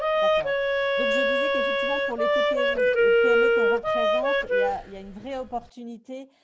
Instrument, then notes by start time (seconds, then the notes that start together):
clarinet
0.00 D#5
0.44 C#5
2.17 D5
2.55 C#5
2.76 B4
2.94 A#4
3.82 D#5
4.22 C#5
4.49 B4